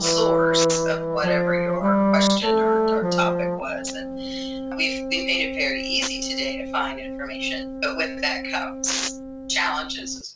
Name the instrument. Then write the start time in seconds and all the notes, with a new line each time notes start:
bassoon
0.00 E3
1.22 F3
1.81 G3
2.41 A3
3.00 F3
3.59 C4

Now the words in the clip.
source of whatever your question or, or topic was. And we've, we've made it very easy today to find information, but with that comes challenges as